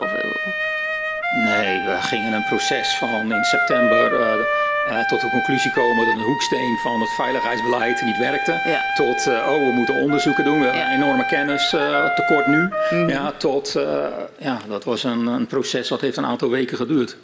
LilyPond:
\new Staff \with { instrumentName = "trumpet" } { \time 4/4 \tempo 4 = 146 dis''2. f''4 | g''1 | f''4 dis''4 d''2 | g''2 a''4 ais''4~ |
ais''2. g''4~ | g''1~ | g''8 f''8 g''2. | f''8 g''16 gis''16 f''2 dis''4 | }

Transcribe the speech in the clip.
Of, Nee, we gingen een proces van in september uh, uh, tot de conclusie komen dat een hoeksteen van het veiligheidsbeleid niet werkte. Ja. Tot, uh, oh, we moeten onderzoeken doen. We hebben ja. een enorme kennistekort nu. Mm -hmm. Ja, tot, ja, dat was een, een, proces dat heeft een aantal weken geduurd.